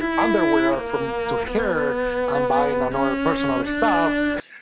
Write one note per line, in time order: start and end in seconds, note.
0.00 0.73 E4
0.74 1.47 A#3
1.47 2.92 B3
2.92 3.65 C#4
3.65 4.38 D4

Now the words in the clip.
underwear from to her and buying another personal stuff,